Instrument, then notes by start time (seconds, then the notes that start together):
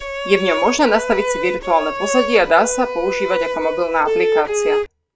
violin
0.00 C#5
0.79 B4
1.62 C#5
2.44 B4
4.04 A4
4.47 G#4